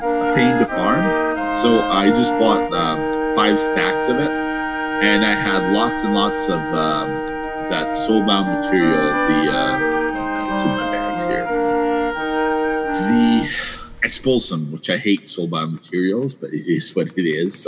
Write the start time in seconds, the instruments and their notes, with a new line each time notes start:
0.00 bassoon A#3, clarinet D4, oboe A#4, flute F5
0.33 oboe G#4
0.67 bassoon C4, clarinet D#4, oboe G4, flute D#5
1.02 bassoon A#3
1.35 bassoon G#3, oboe C5, flute F5
2.02 bassoon A#3, clarinet D4, oboe A#4
2.67 bassoon D#3, clarinet D#4, flute G5
7.41 bassoon D#4
7.77 flute F5
8.09 flute G5
8.43 bassoon D4
8.76 bassoon C4, clarinet D4, oboe D5
9.11 bassoon B3
9.44 bassoon C4, clarinet D#4, oboe G4
9.78 bassoon A#3
10.13 bassoon G#3, oboe C5
10.48 bassoon G3
10.78 bassoon G#3, flute F5
11.13 bassoon F3
11.44 bassoon A#3, clarinet D4, oboe A#4
12.13 bassoon D#3, clarinet D#4, flute G5
12.83 clarinet D4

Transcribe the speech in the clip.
a pain to farm. So I just bought uh, five stacks of it, and I had lots and lots of um, that soulbound material. The uh, it's in my bags here. The expulsom, which I hate soulbound materials, but it is what it is.